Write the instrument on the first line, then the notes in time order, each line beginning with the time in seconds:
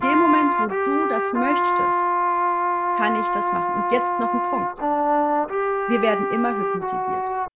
trombone
0.00 F4
0.69 G4
1.35 F4
4.80 D4
5.49 G4
6.81 F#4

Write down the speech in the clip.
dem Moment, wo du das möchtest, kann ich das machen. Und jetzt noch ein Punkt. Wir werden immer hypnotisiert.